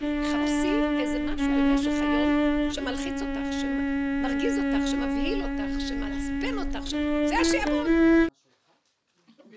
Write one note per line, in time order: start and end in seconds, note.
0.00 1.37 D4
1.37 1.83 C#4
1.83 2.75 D4
2.76 6.91 C#4
6.91 7.36 D4
7.36 7.59 E4
7.64 7.85 D4
7.85 8.29 E4